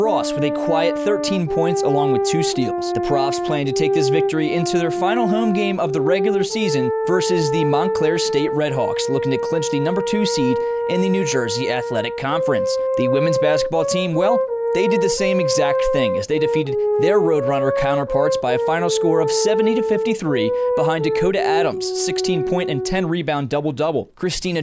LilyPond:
\new Staff \with { instrumentName = "horn" } { \time 4/4 \tempo 4 = 83 d'2 g'4. f'8~ | f'4 g'4 f'2 | g'4 a'2. | ais'1~ |
ais'4 c''2 cis''8 c''8 | ais'4 c''4. ais'8 gis'4 | cis''4 c''8 ais'8 a'2 | b'4 a'8 g'8 fis'2 | }